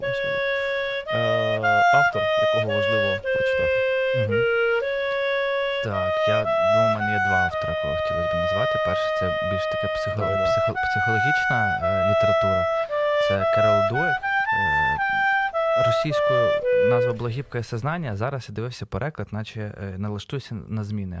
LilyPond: \new Staff \with { instrumentName = "clarinet" } { \time 4/4 \tempo 4 = 112 cis''2 dis''4 f''4 | dis''4 cis''4 c''2 | ais'4 cis''2 dis''4 | e''4 fis''4 dis''2~ |
dis''2. e''4 | fis''2 e''2 | d''4 e''4 fis''8 g''8 a''4 | g''4 e''4 d''4 b'4 | }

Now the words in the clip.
Ось вони. Е, Автор, якого важливо прочитати. Угу. Так, я думаю, у мене є два автора, кого хотілося б назвати. Перше, це більш таке психо... Давай, психо... психологічна е, література. Це Керол Дуек. Е, російською назва була гібке сознання, зараз я дивився переклад, наче е, налаштуюся на зміни.